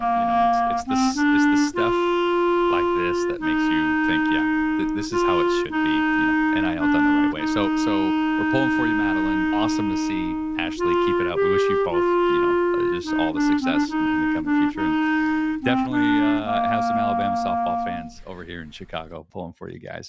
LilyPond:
\new Staff \with { instrumentName = "clarinet" } { \time 4/4 \tempo 4 = 106 ais4. c'8 d'4 f'4~ | f'2 dis'2~ | dis'4 f'4 dis'2 | d'4 dis'2.~ |
dis'2. f'4 | g'4 f'2 dis'8 d'8 | c'16 d'16 dis'4 d'8 dis'4. c'8 | d'4 ais2. | }